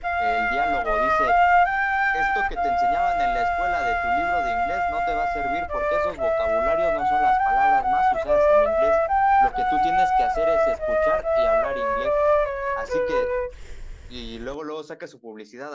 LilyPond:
\new Staff \with { instrumentName = "flute" } { \time 4/4 \tempo 4 = 142 f''2 dis''4 f''4 | g''2 f''2~ | f''1~ | f''4. d''4 e''4.~ |
e''8 fis''4 g''4 fis''8. e''16 d''8~ | d''8 e''4 g''4 fis''4.~ | fis''8 e''4 dis''4 e''4 cis''8~ | cis''8 d''4 cis''4 b'4. | }